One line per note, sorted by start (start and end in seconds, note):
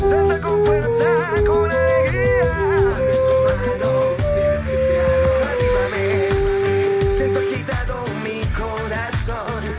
0.00 0.42 G4
0.44 0.83 G#4
0.83 1.25 A#4
1.28 1.70 G#4
1.70 2.12 C5
2.13 2.55 B4
2.55 2.95 G4
2.95 3.58 C5
3.59 3.77 B4
3.77 4.19 C5
4.20 4.62 D5
4.65 5.49 C5
5.49 5.90 B4
5.90 7.57 G4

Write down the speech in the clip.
Salta con fuerza, con alegría. Bate tus manos, si eres cristiano. Avívame. Siento agitado mi corazón.